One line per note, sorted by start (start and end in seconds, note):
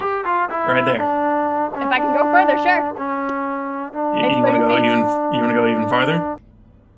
0.00 0.24 G4
0.24 0.49 F4
0.50 0.97 E4
0.97 1.71 D4
1.75 1.96 C#4
1.96 2.94 D4
2.97 3.92 C#4
3.92 6.38 D4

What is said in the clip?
Right there. If I can go further, sure. You, you want to go feet. even? You want to go even farther?